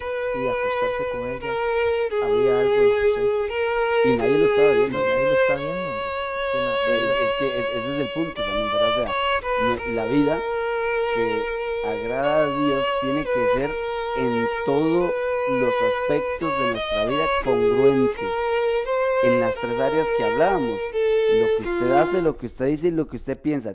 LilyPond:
\new Staff \with { instrumentName = "violin" } { \time 4/4 \tempo 4 = 86 b'2 ais'4 gis'4~ | gis'4 ais'4 gis'4 c''4 | cis''1 | d''4 cis''8 b'8 ais'2~ |
ais'4. cis''4. b'8 ais'8~ | ais'4. b'2 cis''8 | dis''8 cis''8 gis'4 ais'4 c''4 | ais'2 a'4 f'4 | }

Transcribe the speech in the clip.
y de acostarse con ella, había algo en José. Y nadie lo estaba viendo. No, y nadie lo está viendo, Andrés. Es que na- Es, que es- ese es el punto también, ¿verdad? O sea, no- la vida que agrada a Dios tiene que ser en todos los aspectos de nuestra vida congruente. En las tres áreas que hablábamos. Lo que usted hace, lo que usted dice y lo que usted piensa.